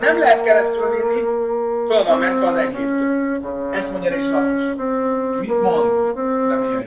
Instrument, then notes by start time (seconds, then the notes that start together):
bassoon
0.00 A#3
2.06 C4
2.72 C#4
3.41 C#3
4.08 C#4
4.77 C4
5.47 A#3
6.14 C4